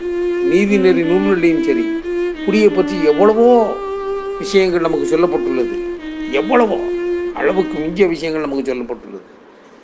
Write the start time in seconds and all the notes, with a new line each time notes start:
0.00 F4
0.67 C4
1.02 D4
1.35 E4
2.03 F4
2.34 D#4
2.68 D4
3.33 G4
4.68 F4
5.98 D#4
6.68 F4
7.34 D#4